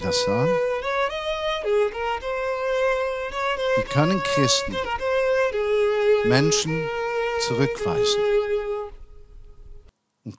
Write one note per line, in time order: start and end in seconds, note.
0.00 0.82 B4
0.82 1.09 C#5
1.09 1.63 D#5
1.63 1.91 G#4
1.92 2.20 A#4
2.21 3.31 C5
3.31 3.57 C#5
3.57 3.85 C5
3.87 4.70 C#5
4.71 4.84 C5
4.84 4.98 A#4
4.98 5.52 C5
5.52 6.63 G#4
6.66 7.77 A#4
7.78 8.89 G#4